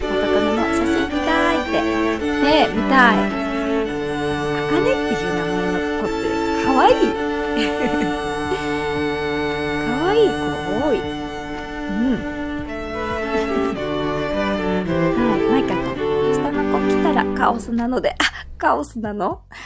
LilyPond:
<<
  \new Staff \with { instrumentName = "violin" } { \time 4/4 \tempo 4 = 109 d''4 e''8 fis''8 g''2 | fis''4 e''2 fis''4~ | fis''2. a''4~ | a''8 g''8 fis''2.~ |
fis''1~ | fis''2. e''4~ | e''4 d''2 c''8 b'8 | a'8 b'16 c''16 a'4 g'2 | }
  \new Staff \with { instrumentName = "violin" } { \time 4/4 a'2 d''4 cis''4 | a'4 b'4 a'2~ | a'1~ | a'1~ |
a'1~ | a'2.~ a'8 b'8 | a'8 g'8 fis'4 b'8 a'8 g'4~ | g'4 fis'4 d'2 | }
  \new Staff \with { instrumentName = "viola" } { \time 4/4 fis'4 e'4 d'4 e'4 | d'2 cis'4 d'4~ | d'2. e'4~ | e'4 d'2.~ |
d'1~ | d'1 | cis'4 d'2 e'4~ | e'4 d'8 c'8 b2 | }
  \new Staff \with { instrumentName = "cello" } { \time 4/4 d'4 cis'4 b4 a4 | d'4 g4 a4 d4~ | d4 d'2 cis'4~ | cis'4 d'2 d4~ |
d1~ | d4 d'2 a4~ | a4 d4 g8 fis8 e8 d8 | c4 d4 g2 | }
>>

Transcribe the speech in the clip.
元カノの写真見たいって。ねえ、見たい。あかねっていう名前の子って可愛い。可愛い子多い。うん。はい。マイカさん。下の子来たらカオスなので、あ、カオスなの？